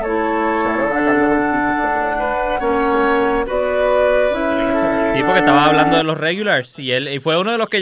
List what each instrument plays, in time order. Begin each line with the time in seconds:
0.00 bassoon A3, clarinet E4, oboe A4, flute C#5
0.89 bassoon D3, clarinet D4, flute F#5
1.76 bassoon D4
2.18 oboe B4
2.59 bassoon A#3, clarinet C#4, oboe C#5
3.46 bassoon B3, clarinet F#4, oboe B4, flute D5
4.29 bassoon C#4, clarinet E4, flute E5
4.73 oboe A4
5.17 bassoon D4, clarinet D4, flute F#5
5.60 clarinet C#4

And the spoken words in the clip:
Shout out a Carlos Ortiz que está por ahí presente, dice. Miren eso, qué lindo. Sí, porque estaba hablando de los regulars y él y fue uno de los que